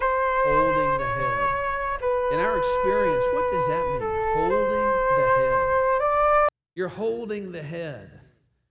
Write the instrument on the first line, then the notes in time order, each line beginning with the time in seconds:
flute
0.00 C5
0.98 C#5
2.00 B4
4.00 A4
4.49 C5
5.99 D5